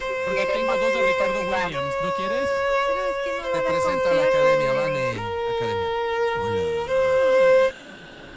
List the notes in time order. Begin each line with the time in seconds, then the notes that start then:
0.00 C5
1.72 C#5
3.43 C5
5.17 A#4
6.87 C5